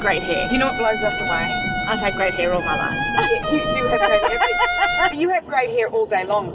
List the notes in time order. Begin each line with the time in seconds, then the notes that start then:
0.00 F#5
2.58 G#5
3.42 D#5
4.27 F5